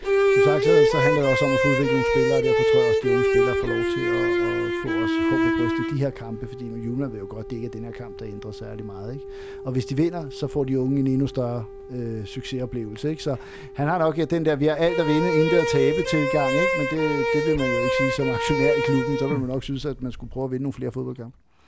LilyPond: \new Staff \with { instrumentName = "violin" } { \time 4/4 \tempo 4 = 99 g'4 a'8 b'8 c''4 ais'4 | a'4 g'4 f'2 | e'2 g'2~ | g'1~ |
g'1~ | g'1~ | g'8 ais'2 c''4. | ais'4 c''4 ais'2 | }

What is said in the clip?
som sagt, så, så handler det også om at få udviklet nogle spillere, og derfor tror jeg også, at de unge spillere får lov til at, at få os hår på brystet i de her kampe, fordi Juna vil jo godt, det ikke er den her kamp, der ændrer særlig meget. Ikke? Og hvis de vinder, så får de unge en endnu større øh, succesoplevelse. Ikke? Så han har nok ja, den der, vi har alt at vinde, intet at tabe tilgang, ikke? men det, det vil man jo ikke sige som aktionær i klubben. Så vil man nok synes, at man skulle prøve at vinde nogle flere fodboldkampe.